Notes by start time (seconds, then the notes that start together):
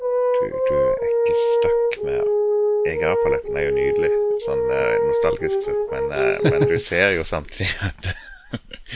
0.00 B4
0.51 C5
0.98 A#4
1.97 G#4
2.93 A#4
3.44 G#4
4.41 A#4
5.39 G4
5.63 G#4
5.88 A#4
6.14 G4
6.35 G#4